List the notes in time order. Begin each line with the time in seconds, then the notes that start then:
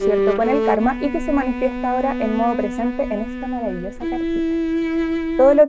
0.00 G3
0.40 A3
0.79 B3
4.01 E4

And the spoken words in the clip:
¿cierto? Con el karma y que se manifiesta ahora en modo presente en esta maravillosa cartita. Todo lo